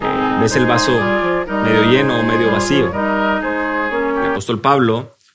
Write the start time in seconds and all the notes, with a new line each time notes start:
0.00 G#2 C4 D#4 G#4
0.48 G#3 D#4 G#4 C5
0.96 G3 F4 D5
1.21 F3
1.45 G3 D#4 A#4 D#5
1.93 G#3 G#4 C5
2.43 G3 F4
2.68 F3 C#5
2.92 G3 D#4 A#4 D#5
3.40 G#3 G#4 C5
3.90 A#3 C#4 C#5
4.14 G4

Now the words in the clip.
ves el vaso medio lleno o medio vacío. El apóstol Pablo